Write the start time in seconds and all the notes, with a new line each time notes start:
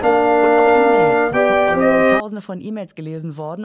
0.00 A#3 D4 A#4 F5
1.32 B3 G4 D5 G5
1.74 C4 C5 D#5